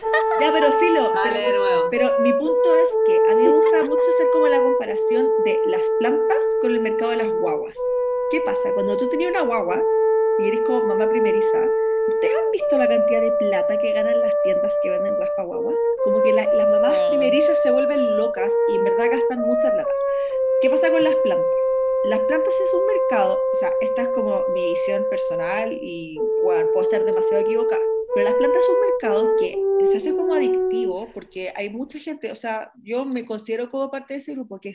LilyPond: \new Staff \with { instrumentName = "horn" } { \time 4/4 \tempo 4 = 62 a'4. b'8 cis''8 b'8 a'4 | b'4 a'2. | b'2 a'2~ | a'4 d''2. |
ais'8 c''8 d''2 ais'4 | dis''8 cis''8 c''2.~ | c''2. a'4~ | a'4 b'4 a'8 g'8 fis'4 | }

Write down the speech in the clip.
Ya, pero filo, Dale de pero, nuevo. pero mi punto es que a mí me gusta mucho hacer como la comparación de las plantas con el mercado de las guaguas. ¿Qué pasa? Cuando tú tenías una guagua y eres como mamá primeriza, ¿ustedes han visto la cantidad de plata que ganan las tiendas que venden guas pa' guaguas? Como que la- las mamás Ah. primerizas se vuelven locas y en verdad gastan mucha plata. ¿Qué pasa con las plantas? Las plantas es un mercado, o sea, esta es como mi visión personal y bueno, puedo estar demasiado equivocada, pero las plantas es un mercado que se hace como adictivo porque hay mucha gente, o sea, yo me considero como parte de ese grupo que